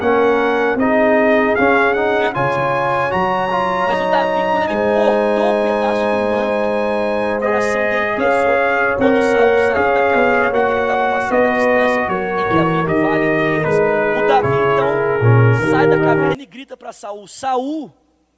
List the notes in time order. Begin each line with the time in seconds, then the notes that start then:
0.00 A#3 C#4 A#4 F#5
0.75 C4 D#4 G#4 D#5
1.55 C#4 F5
1.94 D#4 F#5
2.33 C#3 F4 C#5 G#5
3.10 F#3 F#4 A#5
3.50 F4
3.91 D#4
4.67 G#3 C5 G#5
7.41 G#4 D#5
8.16 C#4 C#5 F5
8.98 C4 A#4 F#5
9.36 A#3
9.74 C#4 G#4 F5
10.14 B3
10.51 A#3 F#4 F#5
11.29 B3 B4 D#5
12.08 F#3 A#4 C#5
12.50 E3
12.85 D#3 G4 D#5
13.61 G#3 D#4 B4
14.02 G#4
14.41 C#3 E4 C#5
14.81 A#4
15.20 A#2 C#4
15.58 D#3 A#3 G4
15.98 D#4
16.16 C#4